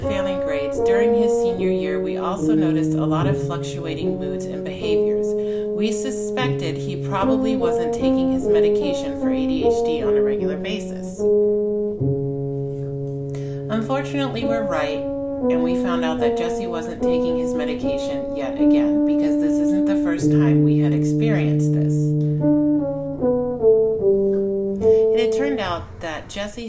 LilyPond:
\new Staff \with { instrumentName = "tuba" } { \time 4/4 \tempo 4 = 75 cis'4 ais4 fis4 dis4 | cis4 fis4 gis2 | cis4 c'8 ais8 c'8 gis8 cis'8 c'8 | ais8 gis8 fis4 gis4 cis4~ |
cis2 cis'4~ cis'16 b8.~ | b16 ais4 b4 cis'4 d'8.~ | d'4~ d'16 d2~ d8. | d'8 cis'8 b8 a8 g4 a4 | }